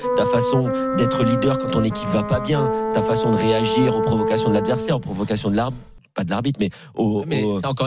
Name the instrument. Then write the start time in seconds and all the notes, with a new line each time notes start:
bassoon
0.00 B3
0.64 C4
1.88 G#3
2.51 A3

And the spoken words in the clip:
Ta façon d'être leader quand ton équipe va pas bien, ta façon de réagir aux provocations de l'adversaire, aux provocations de l'arbitre, pas de l'arbitre, mais au, Mais au- encore